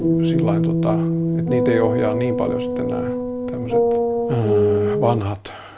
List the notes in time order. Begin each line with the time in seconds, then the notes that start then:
0.00 E3
1.46 B3
3.69 A#3
4.42 G#3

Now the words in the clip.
sillain, tota, että niitä ei ohjaa niin paljon sitten nämä tämmöiset äh, vanhat